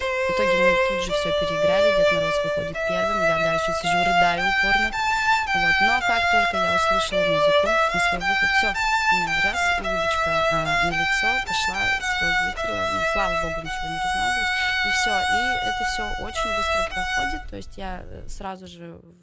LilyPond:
\new Staff \with { instrumentName = "violin" } { \time 4/4 \tempo 4 = 110 c''2 d''2~ | d''4 e''2 f''4 | g''4 a''4 g''4 f''4 | e''4 d''4 e''8 f''8 g''4 |
a''4 g''8 f''8 e''4. f''8 | g''4 a''8 g''8 fis''4 e''4~ | e''4 fis''2.~ | fis''2 e''4 fis''4 | }